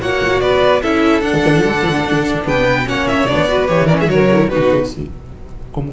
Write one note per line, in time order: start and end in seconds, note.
0.00 0.41 A#3
0.00 0.82 F#4
0.00 0.42 C#5
0.00 0.40 F#5
0.40 0.82 B3
0.40 0.82 B4
0.40 0.81 D5
0.82 1.21 C#4
0.82 1.22 E4
0.82 2.45 A4
0.82 1.20 E5
1.20 1.62 D4
1.20 2.85 D4
1.20 2.43 F#5
1.64 2.05 D3
2.05 2.44 D4
2.44 2.85 B3
2.44 2.87 B4
2.44 2.88 G5
2.85 3.27 A#3
2.85 3.26 C#4
2.85 3.49 C#5
2.85 3.07 F#5
3.07 3.26 E5
3.26 3.68 B3
3.26 3.48 D4
3.26 3.67 D5
3.48 3.67 F#4
3.48 3.86 B4
3.67 4.06 E3
3.67 3.88 G4
3.67 3.87 C#5
3.86 4.06 C#4
3.86 3.96 A#4
3.86 3.97 D5
3.99 4.09 G#4
3.99 4.09 E5
4.06 4.47 F#3
4.06 4.27 F#4
4.06 4.50 A#4
4.06 4.49 C#5
4.32 4.50 E4
4.49 4.90 B2
4.49 4.91 D#4
4.49 4.91 F#4
4.49 4.90 B4